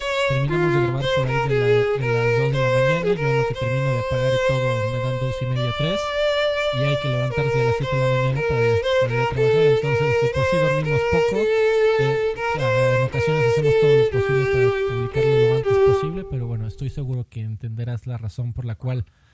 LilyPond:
\new Staff \with { instrumentName = "violin" } { \time 4/4 \tempo 4 = 119 cis''4 f'4 c''8 ais'8 gis'4 | ais'4 c''4 gis'16 ais'8. c''4~ | c''2. d''4~ | d''2~ d''8 ais'4 c''8~ |
c''8 ais'4 c''8 ais'8 a'4 ais'8~ | ais'8 c''4 ais'4 a'4.~ | a'8 ais'8 c''4 ais'4 a'4 | g'2 a'4 g'4 | }